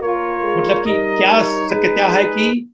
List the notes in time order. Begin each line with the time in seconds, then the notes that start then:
0.00 A#3 F4 A#4 C#5
0.41 G#3
0.84 G3 D#4 D#5
1.27 C#5
1.68 G#3 G#4 B4